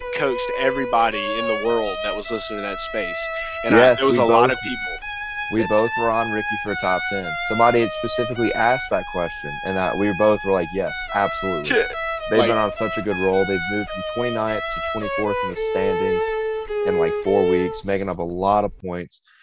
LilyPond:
\new Staff \with { instrumentName = "violin" } { \time 4/4 \tempo 4 = 108 b'2 cis''4 dis''4 | e''1 | fis''4 gis''4 a''4 gis''4 | fis''4 f''4 dis''4 fis''4 |
gis''2.~ gis''8 fis''8 | e''4 fis''8 e''8 dis''4 e''8 gis''8 | fis''4 dis''4 e''4 cis''8 b'8 | a'2 gis'4 a'4 | }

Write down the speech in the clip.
coaxed everybody in the world that was listening to that space and I, there was a lot of people we It- both were on Ricky for a top ten. Somebody had specifically asked that question, and uh, we both were like, "Yes, absolutely." They've Like- been on such a good roll. They've moved from 29th to 24th in the standings in like four weeks, making up a lot of points,